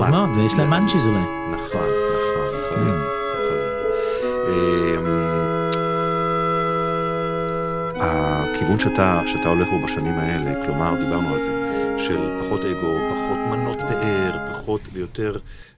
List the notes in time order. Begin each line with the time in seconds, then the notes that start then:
0.00 C#3 E4 G#4 C#5
1.67 G#4 C5 D#5
1.73 G#3
2.51 C#4 C#5 E5
3.34 G#3 B4
3.81 A3
4.18 B3 F#4 D#5
5.01 E3 G#4 E5
7.94 B3 D#4 F#5
8.36 A4
8.76 C4 G#4 G#5
10.03 F#5
10.43 C#4 F5
10.86 C4
11.27 A#3 A#4
11.69 G#3
12.11 F#3 D#5
12.93 G#3 C4 G#4
13.77 C#3 G#3 F5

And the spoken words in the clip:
טוב מאוד, יש להם מאנצ'יז אולי. נכון, נכון, יכול להיות, יכול להיות. הכיוון שאתה, שאתה הולך בו בשנים האלה, כלומר, דיברנו על זה, של פחות אגו, פחות מנות פאר, פחות ויותר,